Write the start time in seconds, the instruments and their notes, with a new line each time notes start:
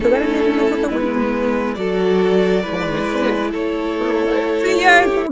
0.00 cello A3, viola C#4, violin E4 A4
0.89 cello G#3, viola B3, violin B4
1.74 cello F#3, viola F#4, violin A4 D5
2.62 cello G#3, viola E4, violin B4
3.51 cello A3, violin A4 C#5
4.85 violin G4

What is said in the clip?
tocar en el otro cagüen, po. ¿cómo no? Es como- Sí. como, eh, Sí, ya es como